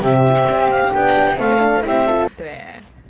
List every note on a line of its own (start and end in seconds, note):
0.00 0.46 C3
0.00 0.91 C4
0.00 1.37 G4
0.00 0.69 E5
0.47 0.93 C4
0.69 0.92 F5
0.93 1.39 B3
0.93 1.35 D4
0.93 1.38 G5
1.35 1.85 A3
1.35 1.57 C4
1.35 1.82 A4
1.35 1.84 F5
1.59 1.81 D4
1.83 2.27 C4
1.83 2.05 E4
1.83 2.07 G4
1.83 2.27 E5
2.07 2.27 F4
2.07 2.27 A4